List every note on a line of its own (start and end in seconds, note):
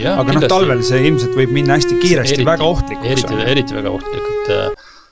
0.00 0.36 C#4
0.36 1.44 F#4
1.44 2.18 F4
2.20 4.01 C#4
4.01 4.74 G#4